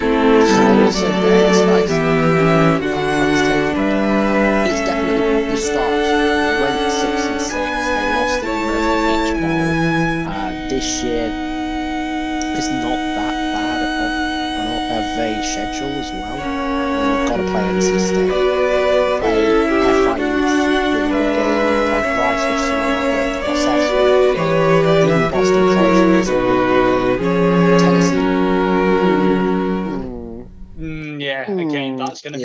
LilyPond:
<<
  \new Staff \with { instrumentName = "violin" } { \time 4/4 \tempo 4 = 64 a'4 d''4 e''4 fis''4 | e''2 fis''2 | gis''4 a''4 gis''4 fis''4~ | fis''1~ |
fis''2.~ fis''8 d''8~ | d''8 e''4 fis''4 e''4.~ | e''4 d''4 cis''8 d''16 e''16 cis''4 | b'4 cis''4 ais'2 | }
  \new Staff \with { instrumentName = "violin" } { \time 4/4 e'4 a'4 g'4 fis'4 | b'4 a'2. | b'4 cis''4 b'2~ | b'1~ |
b'4. cis''4 ais'4 b'8~ | b'8 a'8 g'8 fis'4 b'4 cis''8~ | cis''4. b'4. ais'4 | fis'4 gis'4 fis'2 | }
  \new Staff \with { instrumentName = "viola" } { \time 4/4 c'8 b8 a4 b8 cis'8 d'4~ | d'4 cis'4 d'2~ | d'4 e'2 dis'4~ | dis'1~ |
dis'4. cis'4 fis'4.~ | fis'8 e'4 d'2 cis'8~ | cis'4 d'8 fis'8 g'4 fis'8 e'8 | dis'4 cis'2. | }
  \new Staff \with { instrumentName = "cello" } { \time 4/4 a8 g8 fis4 e4 d4 | g4 a4 d'4 cis'4 | b4 a4 e4 b4~ | b1~ |
b4. ais4 fis4 b8~ | b8 cis'4 d'4 gis4 ais8~ | ais4 b4 e4 fis4 | b,4 f4 fis2 | }
>>